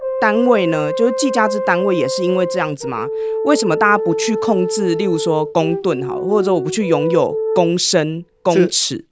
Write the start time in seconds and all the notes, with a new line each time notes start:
0.00 C5
2.80 A#4
2.94 A4
5.58 G4
5.81 F#4
6.80 B4
7.28 A4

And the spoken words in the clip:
单位呢，就是计价之单位，也是因为这样子吗？为什么大家不去控制，例如说公吨好，或者说我不去拥有公升、公尺？